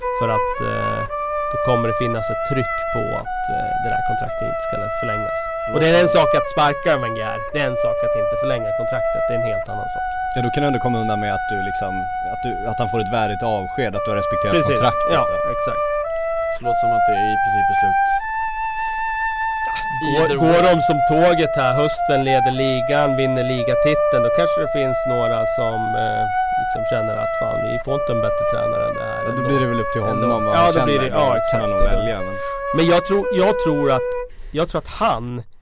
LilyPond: \new Staff \with { instrumentName = "flute" } { \time 4/4 \tempo 4 = 56 b'8 cis''8 d''4 e''4 fis''4 | e''4. d''8 cis''4 d''4 | e''4 fis''2.~ | fis''4 d''2 e''8 f''8 |
g''4 a''2 f''4 | e''8 f''16 g''16 e''4 d''4 e''4 | fis''4 e''4 d''4 cis''4 | d''4 e''8 d''16 e''16 cis''4 b'4 | }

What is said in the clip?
För att eh, då kommer det finnas ett tryck på att eh, det där kontraktet inte ska förlängas. Och det är en sak att sparka en Wenger. Det är en sak att inte förlänga kontraktet. Det är en helt annan sak. Ja då kan du ändå komma undan med att du liksom, att, du, att han får ett värdigt avsked, att du har respekterat kontraktet Ja, exakt. Så låter som att det är i princip beslut Går, Either way. går de som tåget här hösten, leder ligan, vinner ligatiteln Då kanske det finns några som eh, liksom känner att fan vi får inte en bättre tränare än det här Ja, då ändå. blir det väl upp till Ändå. honom vad Ja, han då känner, blir det- ja, exakt. kan han nog välja men Men jag tror, jag tror att Jag tror att han